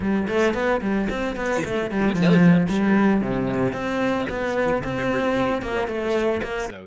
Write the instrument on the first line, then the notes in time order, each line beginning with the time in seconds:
cello
0.01 G3
0.28 A3
0.54 B3
0.81 G3
1.09 C4
1.36 B3
1.65 A3
1.90 G3
2.13 F3
2.69 G3
3.21 C3
3.73 C4
4.29 B3
4.83 C4
5.62 A#3
5.87 A3
6.43 A#3